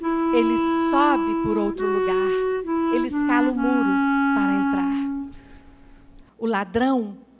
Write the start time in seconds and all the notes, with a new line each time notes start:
0.00 E4
1.75 F#4
2.63 E4
3.08 D4
3.53 C#4